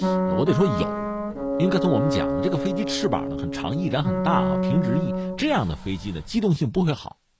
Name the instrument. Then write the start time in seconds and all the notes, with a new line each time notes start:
bassoon
0.00 F#3
0.44 G#3
1.34 C#3
4.03 F#3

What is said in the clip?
呃，我得说有，因为刚才我们讲了，这个飞机翅膀呢很长，翼展很大啊，平直翼这样的飞机呢机动性不会好。